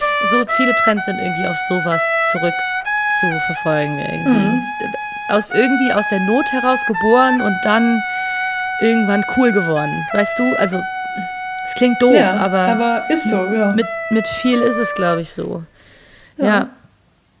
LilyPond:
\new Staff \with { instrumentName = "trumpet" } { \time 4/4 \tempo 4 = 126 d''4 e''4 fis''2 | e''4 fis''4 gis''4 fis''8 gis''8~ | gis''2.~ gis''8 fis''8~ | fis''8 gis''2 a''4 fis''8~ |
fis''1~ | fis''8 gis''8. e''4~ e''16 fis''4.~ | fis''1~ | fis''4 e''4. d''4. | }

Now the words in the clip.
so viele Trends sind irgendwie auf sowas zurück zu verfolgen irgendwie. Aus irgendwie aus der Not heraus geboren und dann irgendwann cool geworden. Weißt du? Also, es klingt doof, ja, aber, aber ist so, ja. mit, mit viel ist es, glaube ich, so. Ja.